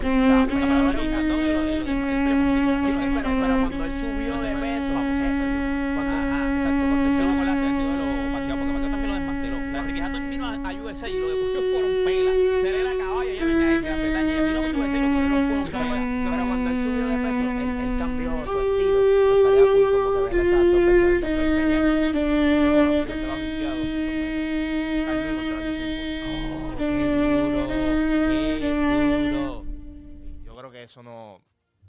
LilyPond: \new Staff \with { instrumentName = "viola" } { \time 4/4 \tempo 4 = 65 c'8 cis'8 dis'4 cis'4. c'8 | cis'1~ | cis'1 | fis'2~ fis'8 e'8 dis'4 |
cis'4 b2. | g'2 f'4 dis'4 | d'4 dis'2.~ | dis'4 d'4 dis'4 d'4 | }